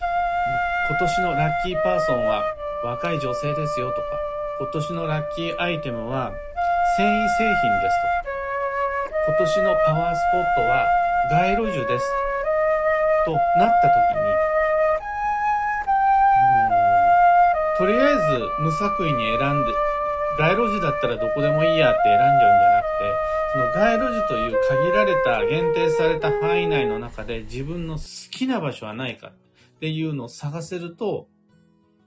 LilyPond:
\new Staff \with { instrumentName = "flute" } { \time 4/4 \tempo 4 = 71 f''2 dis''4 d''4~ | d''2.~ d''8. f''16~ | f''4.~ f''16 cis''4 dis''4 f''16~ | f''4.~ f''16 cis''4 dis''4 f''16~ |
f''8. dis''4 gis''4 g''4 f''16~ | f''8. dis''4 d''2~ d''16~ | d''4 dis''4 f''4 dis''4~ | dis''4 c''4 ais'4 gis'4 | }